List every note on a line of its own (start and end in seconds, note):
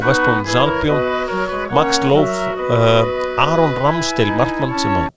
0.00 0.45 B3
0.00 0.42 D#4
0.00 0.42 F#4
0.00 0.62 B4
0.44 0.86 E3
0.44 0.85 E4
0.44 0.65 G#4
0.65 0.86 A#4
0.65 0.86 C#5
0.85 1.28 B2
0.85 1.70 F#4
0.85 1.26 B4
0.85 1.27 D#5
1.26 1.51 F#3
1.26 1.48 A#4
1.26 1.69 C#5
1.48 1.70 G#3
1.48 1.68 B4
1.68 2.12 A#3
1.68 2.12 C#4
1.68 2.10 C#5
1.68 2.11 F#5
2.12 2.54 F#3
2.12 3.82 F#4
2.12 2.56 A#4
2.12 2.55 E5
2.55 3.82 B3
2.55 4.67 B4
2.55 3.83 D#5
3.82 5.09 E4
3.82 4.25 E4
3.82 4.69 G#5
4.25 4.68 D#4
4.67 5.09 C#4
4.67 5.09 C#5
4.67 5.09 A5